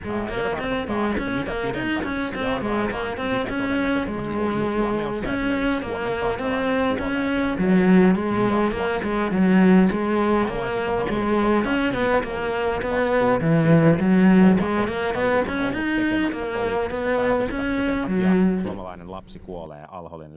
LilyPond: \new Staff \with { instrumentName = "cello" } { \time 4/4 \tempo 4 = 103 gis8 ais8 c'8 gis8 cis'8 ais8 dis'8 cis'8 | c'8 gis8 ais8 c'8 cis'4 gis4~ | gis4 cis'4 ais4 c'4 | cis'4 fis4 gis4 ais8 gis8 |
fis4 gis4 ais4 gis4 | cis'8 b8 ais4 b4 e4 | fis4 gis8 ais8 b8 cis'8 dis'4 | ais4 b4 cis'4 fis4 | }